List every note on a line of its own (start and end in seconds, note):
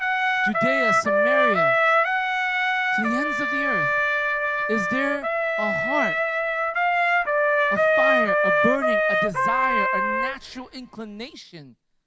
0.00 0.51 F#5
0.53 1.04 E5
1.05 1.54 D5
1.54 2.04 E5
2.04 3.04 F#5
3.04 5.20 D5
5.22 6.74 E5
6.74 7.25 F5
7.26 7.76 D5
7.76 8.26 D#5
8.26 8.77 D5
8.81 9.32 D#5
9.34 10.36 C5